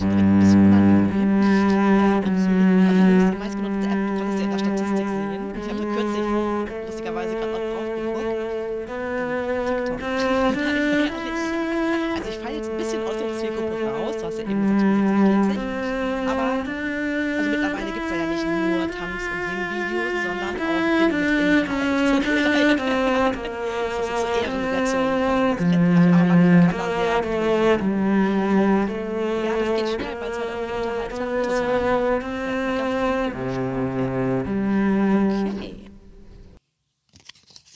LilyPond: \new Staff \with { instrumentName = "cello" } { \time 4/4 \tempo 4 = 54 g,4 g4 fis4 g4~ | g4 gis4 a2 | b4 c'8 d'8 e'4 a4~ | a4 g4 c'4 d'4 |
e'4 f'4. e'8 d'8 cis'8 | d'8 c'8 ais4 c'4 f4 | ais8 a8 g4 a4 ais4 | b4 c'4 c4 g4 | }